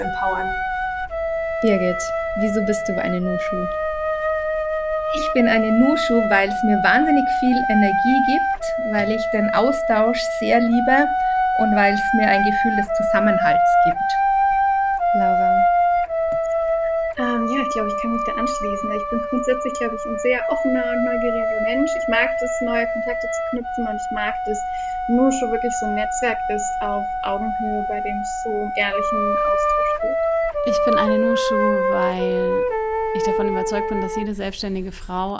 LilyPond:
\new Staff \with { instrumentName = "flute" } { \time 4/4 \tempo 4 = 56 fis''4 e''2 dis''4~ | dis''4 e''4 fis''4 g''4 | e''2 fis''4 g''4 | e''8 f''8 g''4 f''4 e''4 |
d''2. e''4~ | e''2 fis''2~ | fis''2. d''4 | e''8 d''8 c''4 b'8 a'4. | }